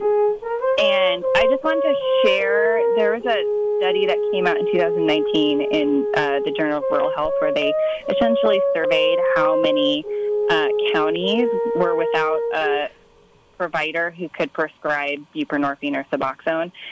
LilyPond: \new Staff \with { instrumentName = "horn" } { \time 4/4 \tempo 4 = 150 gis'4 ais'8 c''8 cis''4 c''4 | cis''4 c''4 ais'2 | gis'1~ | gis'1~ |
gis'4 c''4 cis''4 dis''4 | cis''2 c''2~ | c''4 gis'2. | ais'2.~ ais'8 gis'8 | }